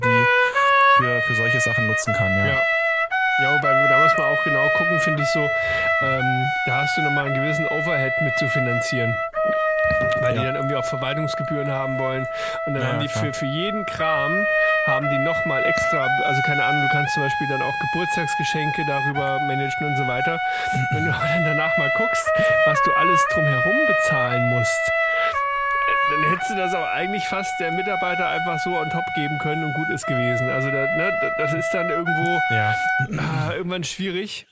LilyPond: \new Staff \with { instrumentName = "trumpet" } { \time 4/4 \tempo 4 = 58 b'8 cis''8 dis''4 e''4 fis''8 e''8 | dis''4 e''4 fis''4 e''4~ | e''4 dis''4 e''2~ | e''4. dis''4 e''4 fis''8~ |
fis''8 gis''2 fis''4.~ | fis''8 e''4 dis''8 cis''8 dis''4 e''8~ | e''8 cis''4 fis''2~ fis''8~ | fis''4 e''2 fis''4 | }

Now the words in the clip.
die für für solche Sachen nutzen kann. Ja. Ja. Ja, wobei da muss man auch genau gucken, finde ich so, ähm, da hast du nochmal einen gewissen Overhead mit zu finanzieren. Weil Ja. die dann irgendwie auch Verwaltungsgebühren haben wollen. Und dann Ja, haben die klar. für, für jeden Kram, haben die nochmal extra, also keine Ahnung, du kannst zum Beispiel dann auch Geburtstagsgeschenke darüber managen und so weiter. Wenn du dann danach mal guckst, was du alles drumherum bezahlen musst, äh, dann hättest du das auch eigentlich fast der Mitarbeiter einfach so on top geben können und gut ist gewesen. Also da, ne, das ist dann irgendwo Ja. ah, irgendwann schwierig